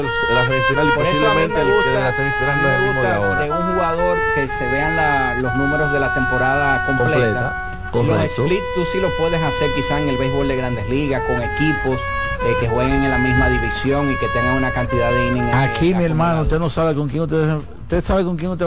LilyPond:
\new Staff \with { instrumentName = "oboe" } { \time 4/4 \tempo 4 = 121 ais'4 c''8 ais'8 c''4 ais'4 | gis'2~ gis'8 fis'8 e'4 | a'4 gis'2 fis'4~ | fis'1 |
b'1~ | b'2~ b'8 a'8 gis'4 | cis''4 b'8 a'8 gis'2 | cis''2 c''4 gis'4 | }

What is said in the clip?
de la semifinal y Por eso a mí posiblemente me el que de la a semifinal mí no es el mismo de ahora. de un jugador que se vean la- los números de la temporada completa. Completa, Los splits tú sí los puedes hacer quizá en el béisbol de grandes ligas con equipos eh, que jueguen en la misma división y que tengan una cantidad de innings. eh, Aquí, mi hermano, usted no sabe con quién usted, usted sabe con quién usted